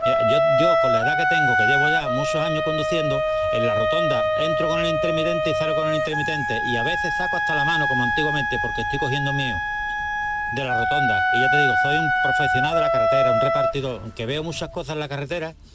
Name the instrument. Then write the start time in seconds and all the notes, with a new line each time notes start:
clarinet
0.00 E5
1.00 F#5
2.02 D#5
6.10 G#5
10.67 F#5
12.70 E5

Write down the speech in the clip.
Yo, yo con la edad que tengo, que llevo ya muchos años conduciendo, en la rotonda entro con el intermitente y salgo con el intermitente y a veces saco hasta la mano como antiguamente porque estoy cogiendo mío de la rotonda. Y ya te digo, soy un profesional de la carretera, un repartidor, aunque veo muchas cosas en la carretera